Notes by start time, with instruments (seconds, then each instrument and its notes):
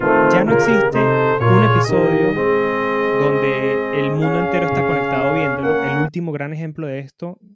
0.00 tuba D#3, trombone A3, horn C4, trumpet F4
0.46 tuba C#3, trombone A#3, horn F4, trumpet A#4
0.66 horn G4
0.92 tuba C3, trombone D#4, horn A4, trumpet C5
1.39 tuba A#2, trombone F4, horn A#4, trumpet C#5
1.65 horn G#4
1.84 tuba D#3, trombone A#3, horn G4, trumpet D#5
2.32 tuba G#3, trombone C4, horn G#4
4.21 tuba C#4, trombone C#4, trumpet F5
4.71 tuba C#3
5.15 tuba C#4
5.62 tuba A#3, horn A#4, trumpet F#5